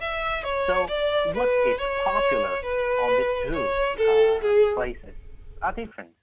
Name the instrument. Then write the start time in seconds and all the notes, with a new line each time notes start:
violin
0.00 E5
0.43 C#5
0.88 D5
1.34 B4
1.78 C#5
2.62 B4
3.53 C#5
3.97 A4
4.41 G#4